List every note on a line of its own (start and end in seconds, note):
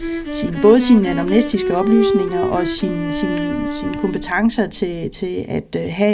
0.00 0.25 E4
0.25 0.50 D4
0.54 0.77 C#4
0.77 1.02 B3
1.03 1.27 C#4
1.27 1.52 D4
1.53 1.77 F#4
1.77 2.27 G4
2.28 2.53 F#4
2.53 2.78 E4
2.80 4.31 D4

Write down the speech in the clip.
sin, både sine anamnestiske oplysninger og sine sin, sin kompetencer til, til at øh, have